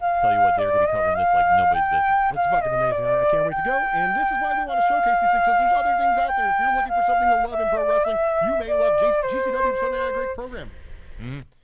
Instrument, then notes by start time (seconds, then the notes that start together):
flute
0.00 F5
0.58 D5
0.86 D#5
1.15 F5
1.74 G5
2.35 F5
2.61 D#5
2.91 D5
3.50 G5
4.67 F5
6.28 G5
6.88 F5
7.51 E5
7.76 D5
8.04 E5
8.67 D5
9.22 C5